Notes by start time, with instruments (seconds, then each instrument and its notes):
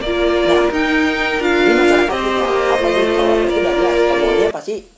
0.00 cello A#3, violin A#4 D5
0.06 viola F4
0.71 cello D#4, viola D#4, violin G5
1.39 cello D4, viola F4, violin F5
2.07 cello C4, viola G4, violin C5 D#5
2.44 cello A#3
2.78 cello A3, viola F4
3.46 cello A#3, violin A#4 D5
4.19 violin A4